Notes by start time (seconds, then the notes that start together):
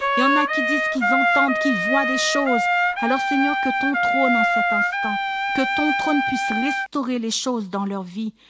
0.00 C#5
0.47 D#5
1.00 F5
1.47 D#5
2.45 F5
2.96 G5
3.93 F5
4.91 G5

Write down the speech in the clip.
il y en a qui disent qu'ils entendent, qu'ils voient des choses. Alors Seigneur, que ton trône en cet instant, que ton trône puisse restaurer les choses dans leur vie,